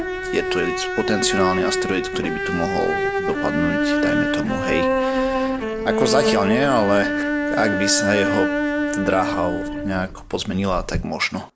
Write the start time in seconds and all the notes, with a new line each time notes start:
0.00 F#4
2.24 G4
3.33 D4
4.48 C4
5.59 A3
6.68 D4